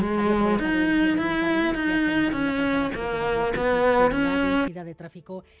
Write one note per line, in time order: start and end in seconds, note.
0.00 0.59 G#3
0.59 1.17 D#4
1.17 1.74 E4
1.74 2.32 D#4
2.32 2.91 C#4
2.94 3.53 A#3
3.56 4.11 B3
4.11 4.68 C#4